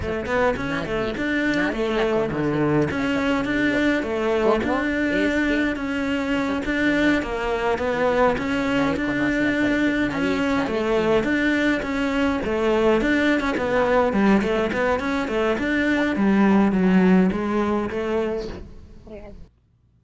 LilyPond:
\new Staff \with { instrumentName = "cello" } { \time 4/4 \tempo 4 = 104 a8 b8 cis'8 a8 d'4 a4 | d4 cis'4 d'4 a4 | d'2 cis'4. d'8~ | d'8 ais4 b4 cis'4 d'8~ |
d'4. cis'4 a4 d'8~ | d'8 cis'4 a4 d'8. cis'16 b8~ | b8 g8 a8 b8 cis'8 a8 d'4 | g4 fis4 gis4 a4 | }